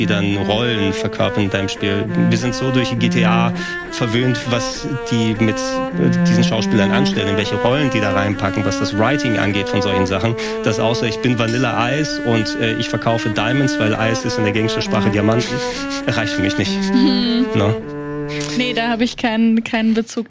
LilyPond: \new Staff \with { instrumentName = "cello" } { \time 4/4 \tempo 4 = 101 f8 g8 a4 b8 ais8 a8 f8 | c'4 f4 f'8 e'8 d'8 c'8 | ais4 c'4 f4 g4 | a8 b8 c'4 cis'4 d'4 |
b4 a2 d'4~ | d'2 dis'8 d'4 c'8 | b8 a8 g8 a8 b8 cis'8 d'4 | g4 a4 d2 | }